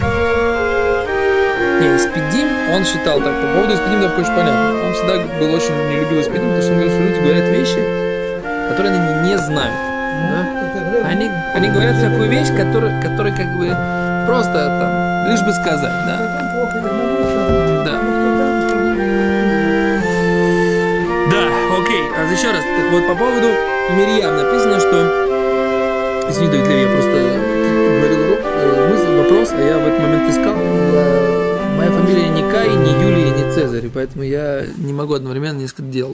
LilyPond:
<<
  \new Staff \with { instrumentName = "clarinet" } { \time 4/4 \tempo 4 = 57 f''4 g''4 gis''4 fis''4 | f''8 dis''8 cis''4 c''2 | f''4 gis''4 g''2~ | g''4 f''2. |
e''4 f''4 g''4 a''4 | ais''4 a''4 g''4 f''4 | e''4 d''4 c''4 d''4 | e''4 d''2 c''4 | }
  \new Staff \with { instrumentName = "viola" } { \time 4/4 cis''8 c''8 ais'4 c''4 cis''4 | c''4 ais'4 a'2 | ais'4 c''2.~ | c''1~ |
c''2 ais'4 a'4 | d''4 c''4 ais'8 c''8 d''4 | c''4 b'4 a'4 g'8 f'8 | e'4 a'4 g'2 | }
  \new Staff \with { instrumentName = "viola" } { \time 4/4 ais'8 gis'8 g'8 f'8 dis'4 cis'8 dis'8 | f'1~ | f'2. e'4~ | e'4 a'2. |
g'4 f'4. e'8 f'4~ | f'4 dis'8 f'8 g'2~ | g'4. f'8 e'4 d'4 | c'2 b4 e'4 | }
  \new Staff \with { instrumentName = "double bass" } { \time 4/4 ais4 dis'8 cis'8 c'4 ais4 | a4 ais4 f2 | d'4 c'2 c4~ | c4 f2. |
c'4 a4 g4 f4 | ais4 c'8 d'8 dis'4 b4 | c'4 g4 a4 b4 | c'4 f4 g4 c4 | }
>>